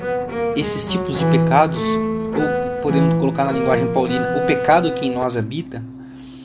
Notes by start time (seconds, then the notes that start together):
0.00 B3
0.30 A#3
0.60 G#3
0.87 F#3
1.18 E3
1.76 A3
2.37 B3
2.88 E3
3.51 A#3
4.07 B3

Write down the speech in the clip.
esses tipos de pecados, ou podemos colocar na linguagem paulina, o pecado que em nós habita,